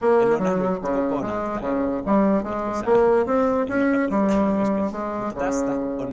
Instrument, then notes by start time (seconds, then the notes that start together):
bassoon
0.01 A#3
0.38 F#3
0.82 C#3
1.21 G#3
1.60 C#3
2.06 G3
2.43 G#3
2.85 A#3
3.25 C4
3.68 C#4
4.10 G3
4.91 G#3
5.34 C#3